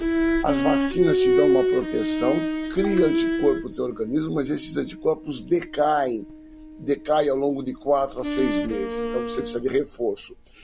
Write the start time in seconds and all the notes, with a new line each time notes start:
0.00 E4
0.46 C#4
0.91 F#4
1.81 D#4
2.76 E4
3.64 D#4
8.22 D4
8.69 A#3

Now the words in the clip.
As vacinas te dão uma proteção, cria anticorpo no teu organismo, mas esses anticorpos decaem, decaem ao longo de quatro a seis meses. Então você precisa de reforço.